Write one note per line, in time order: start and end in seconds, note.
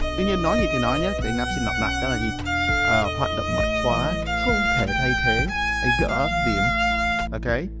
0.01 1.21 D#5
1.21 2.42 F#5
2.45 3.03 F5
3.03 4.25 D#5
4.26 4.86 F5
4.86 5.47 G5
5.48 6.08 G#5
6.08 7.27 F5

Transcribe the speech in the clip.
Tuy nhiên nói gì thì nói nhé, thầy Nam xin lặp lại đó là gì? à, hoạt động ngoại khóa không thể thay thế gỡ điểm ok